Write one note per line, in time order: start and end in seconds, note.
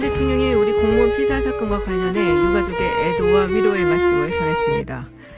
0.00 1.87 G#4
1.87 2.14 F#4
2.15 2.68 F4
2.71 3.21 A#4
3.21 3.48 G#4
3.48 3.74 F#4
3.74 4.28 F4
4.28 4.81 A#4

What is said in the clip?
대통령이 우리 공무원 피살 사건과 관련해 유가족에 애도와 위로의 말씀을 전했습니다.